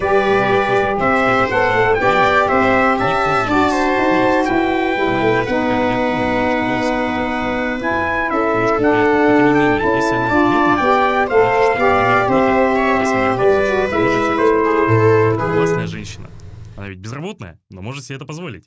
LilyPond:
<<
  \new Staff \with { instrumentName = "trumpet" } { \time 4/4 \tempo 4 = 121 d''2 e''4 fis''4 | g''4 e''4 a''2~ | a''4 g''2 fis''4~ | fis''2.~ fis''8. gis''16~ |
gis''8. e''4 fis''4. g''8 a''16~ | a''4.~ a''16 g''4 f''4~ f''16~ | f''8. e''2~ e''16 d''4 | e''4 c''2 b'4 | }
  \new Staff \with { instrumentName = "viola" } { \time 4/4 b'2 c''2 | d''4 c''4 e''4 d''8 c''8~ | c''4 b'2.~ | b'1~ |
b'8. a'2.~ a'16~ | a'8. d''2 c''4 d''16~ | d''8. c''4 cis''8 c''8. b'4~ | b'4. gis'8 a'4 gis'4 | }
  \new Staff \with { instrumentName = "saxophone" } { \time 4/4 g'2. a'4 | g'2. fis'4~ | fis'2 e'4 dis'4~ | dis'2.~ dis'8. e'16~ |
e'4.~ e'16 d'2 e'16~ | e'8. f'4 g'4 a'4 g'16~ | g'2.~ g'8 fis'8 | e'1 | }
  \new Staff \with { instrumentName = "tuba" } { \time 4/4 g2 c'4 b8 a8 | b4 c'4 cis'4 d'4 | dis'4 e'4 g8 a8 b4~ | b2.~ b8. e'16~ |
e'8. cis'4 d'2 cis'16~ | cis'8. d'4 b4 a4 b16~ | b8. c'2~ c'16 g4 | gis4 a4 a,4 e4 | }
>>